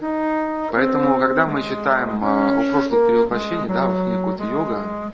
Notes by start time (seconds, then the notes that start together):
0.00 D#4
0.74 C4
1.45 G#3
2.21 C#4
2.89 A#3
3.30 G#3
3.67 F#3
4.37 G#3